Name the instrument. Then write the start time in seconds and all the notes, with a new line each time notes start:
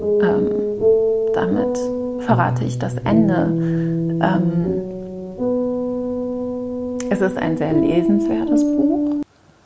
tuba
0.00 G#3
0.79 A3
1.53 B3
2.29 B2
3.07 E3
4.62 F#3
5.38 B3
7.71 E4
8.46 D4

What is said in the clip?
ähm, damit verrate ich das Ende. Ähm, es ist ein sehr lesenswertes Buch.